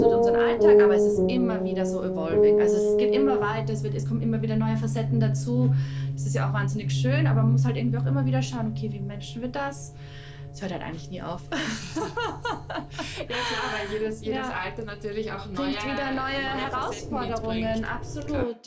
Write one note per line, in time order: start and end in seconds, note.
0.00 0.57 A#3
0.57 1.15 G#3
1.15 2.30 F#3
2.30 3.40 G#3
3.40 18.40 C#3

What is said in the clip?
so unseren Alltag, aber es ist immer wieder so evolving. Also es geht immer weiter, es, wird, es kommen immer wieder neue Facetten dazu. Das ist ja auch wahnsinnig schön, aber man muss halt irgendwie auch immer wieder schauen, okay, wie Menschen wird das? Es hört halt eigentlich nie auf. ja klar, weil jedes, jedes ja. Alter natürlich auch neue, Bringt wieder neue, neue Herausforderungen. Absolut, klar.